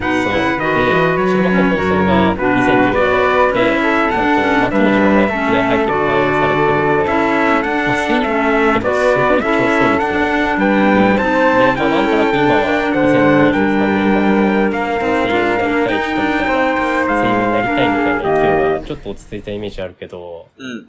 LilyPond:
<<
  \new Staff \with { instrumentName = "trumpet" } { \time 4/4 \tempo 4 = 102 fis''4 dis''4 cis''2 | b'4 d''4 e''4 fis''4 | e''2 d''2 | e''4 fis''4 e''4 d''4 |
e''4 fis''4 g''4 a''4 | g''2 fis''4 g''4~ | g''4 f''2 g''4~ | g''4 f''2 dis''4 | }
  \new Staff \with { instrumentName = "flute" } { \time 4/4 b'2. ais'4 | fis'4 b'4. a'4. | b'4 a'2.~ | a'2. b'4 |
a'2 b'4 c''4 | ais'8 a'4 ais'8 c''4 ais'4~ | ais'1 | c''2 ais'8 gis'8 g'4 | }
  \new Staff \with { instrumentName = "clarinet" } { \time 4/4 dis'8 e'8 fis'4. cis'8 fis'8 e'8 | d'4 fis'4 e'4 d'8 cis'8 | d'4 cis'4 fis'2 | e'4 d'4 cis'4 fis'4 |
e'4 d'2 dis'4 | e'4 d'2.~ | d'4. dis'8 f'8 d'8 dis'4~ | dis'2 d'4 ais4 | }
  \new Staff \with { instrumentName = "cello" } { \time 4/4 b,8 cis8 dis8 e8 fis4 fis,4 | b,4 b4 cis'4 d'4 | g4 a4 d2 | cis'4 d'4 a4 b4 |
cis'4 d'4 g4 c'4 | cis'4 d'4 d4 g4~ | g4 ais8 c'8 d'8 ais8 dis'8 d'8 | c'8 ais8 gis4 ais4 dis4 | }
>>